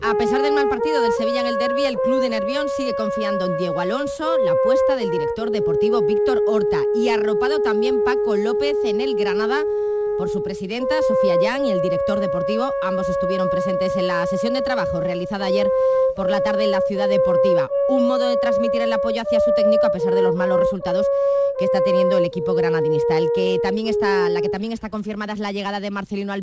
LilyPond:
\new Staff \with { instrumentName = "horn" } { \time 4/4 \tempo 4 = 78 gis'4 ais'8 cis''4 c''8 cis''4~ | cis''4. c''4 ais'8 gis'4~ | gis'1~ | gis'2 c''4 cis''4~ |
cis''1 | c''4 cis''4 c''4 cis''4~ | cis''4 d''4 ais'8 c''8 cis''4 | c''4 ais'2 gis'4 | }